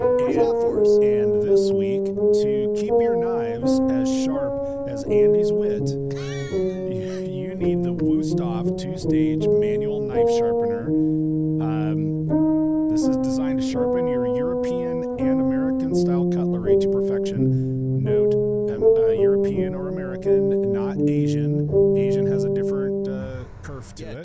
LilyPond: \new Staff \with { instrumentName = "tuba" } { \time 4/4 \tempo 4 = 83 b8 ais8 gis4 g4 gis4 | ais4 c'4 cis'4 gis4 | cis4 fis4. f8 dis8 f8 | fis8 dis8 gis4 ais4 dis4~ |
dis4 dis'4 c'4 b4~ | b4 c'4 f4 g4 | c4 gis4 a8 g8 fis4 | g4 d4 g2 | }